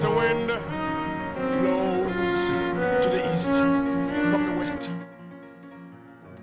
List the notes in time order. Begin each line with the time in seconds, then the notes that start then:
0.00 D#3
0.68 D#4
1.34 C4
2.08 F4
2.75 B3
3.42 C#4
4.09 D4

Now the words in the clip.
the wind blows to the east. from the west.